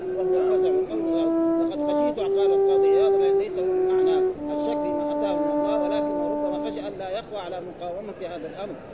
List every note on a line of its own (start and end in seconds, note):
0.00 0.87 F#4
0.88 1.72 E4
1.72 2.15 D4
2.16 3.47 G4
3.47 4.34 F#4
4.35 6.96 D4